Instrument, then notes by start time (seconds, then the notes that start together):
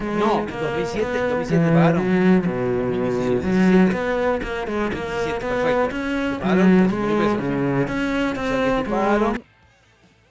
cello
0.00 G#3
0.49 A#3
0.99 B3
1.49 E3
1.96 F#3
2.46 B2
3.42 F#3
3.92 B3
4.43 A#3
4.67 G#3
4.93 A#3
5.41 B3
5.90 C#4
6.43 F#3
6.89 G#3
7.38 C#3
7.87 C#4
8.35 C4
8.85 G#3